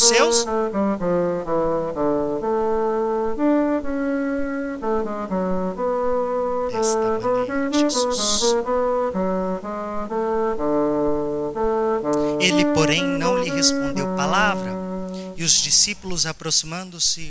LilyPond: \new Staff \with { instrumentName = "bassoon" } { \time 4/4 \tempo 4 = 125 ais4 a8 g8 f4 e4 | d4 a2 d'4 | cis'2 a8 gis8 fis4 | b2 a4 b8 cis'8 |
d'8 b8 gis8 ais8 b4 fis4 | gis4 a4 d2 | a4 d4 d'4 cis'8 b8 | cis'4 fis2. | }